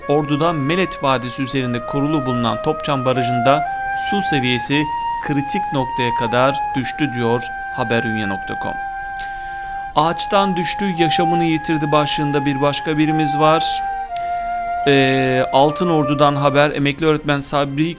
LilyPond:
\new Staff \with { instrumentName = "flute" } { \time 4/4 \tempo 4 = 115 cis''2. dis''4~ | dis''2 f''4 g''4~ | g''8 gis''8 ais''4 gis''4 ais''4 | gis''4 g''2.~ |
g''2. gis''4~ | gis''4 g''4 gis''2~ | gis''4 g''2 f''4~ | f''2 d''2 | }